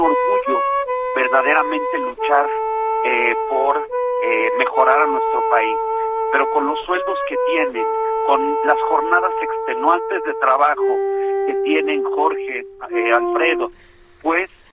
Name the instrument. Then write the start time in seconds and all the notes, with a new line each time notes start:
saxophone
0.01 B4
0.42 C#5
0.85 B4
2.17 A4
3.88 B4
4.70 A4
6.89 C#5
7.29 B4
7.72 A4
10.71 G4
12.85 F4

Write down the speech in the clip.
orgullo verdaderamente luchar eh, por mejorar a nuestro país. Pero con los sueldos que tienen con las jornadas extenuantes de trabajo que tienen Jorge, eh, Alfredo, pues